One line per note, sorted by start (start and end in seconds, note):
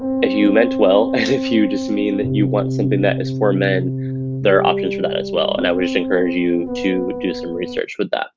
0.00 2.22 C4
2.23 4.44 C3
4.44 5.55 G3
5.56 6.66 C4
6.66 7.77 B3